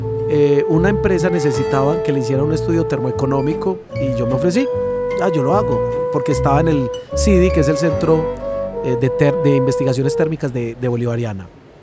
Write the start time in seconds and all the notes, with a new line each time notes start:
0.00 A4
3.89 C#5
4.53 B4
7.08 C#5
8.04 B4
8.39 C#5
8.73 A#4
9.03 B4
10.01 A#4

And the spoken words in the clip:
eh, una empresa necesitaba que le hiciera un estudio termoeconómico y yo me ofrecí. Ah, yo lo hago, porque estaba en el CIDI, que es el Centro eh, de, Investigaciones Térmicas de, Bolivariana.